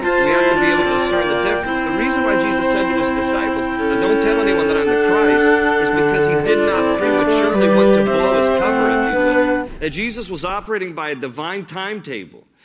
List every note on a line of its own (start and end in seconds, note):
0.00 1.61 F4
0.00 0.29 F4
0.00 0.57 C5
0.00 1.09 A5
0.29 0.56 E4
0.56 0.83 D4
0.56 1.64 D5
0.83 1.09 C4
1.09 1.63 A#3
1.09 4.85 G5
1.64 3.79 C4
1.64 4.82 E4
1.64 3.77 C5
3.77 4.85 C#4
3.77 6.98 A4
4.82 6.43 D4
4.82 5.92 D4
4.82 6.45 F#5
5.92 6.46 D3
6.44 6.71 D4
6.44 6.71 F4
6.44 8.05 D5
6.71 6.98 C4
6.71 6.98 E4
6.99 7.24 B3
6.99 7.53 D4
6.99 7.26 G4
7.24 7.51 A3
7.24 7.53 A4
7.52 8.06 G3
7.52 8.61 G4
7.52 8.04 B4
8.04 8.61 C4
8.04 9.10 C5
8.04 8.58 E5
8.58 9.12 A3
8.58 9.11 C4
8.58 9.65 F#5
9.10 9.66 B3
9.10 9.65 D4
9.10 9.64 B4